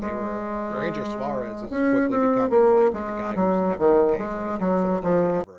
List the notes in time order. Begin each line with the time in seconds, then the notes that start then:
0.00 G#3
1.70 C#4
2.09 C4
2.49 A#3
2.92 G#3
3.35 F#3
3.78 D#3
4.17 G#3
4.59 F#3
5.02 F3